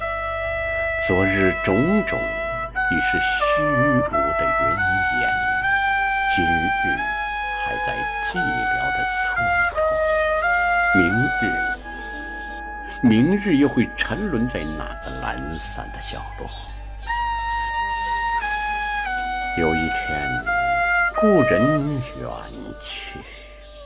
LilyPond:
\new Staff \with { instrumentName = "trumpet" } { \time 4/4 \tempo 4 = 88 e''1 | fis''4 d''4 e''4 fis''4~ | fis''16 g''2 gis''4.~ gis''16~ | gis''16 fis''4. f''8 dis''4 f''8.~ |
f''16 fis''4 gis''2~ gis''8.~ | gis''1~ | gis''4 ais''2 gis''4 | fis''2 f''4 dis''4 | }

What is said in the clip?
昨日种种已是虚无的云烟，今日还在寂寥的蹉跎。明日，明日又会沉沦在哪个懒散的角落？有一天。故人远去，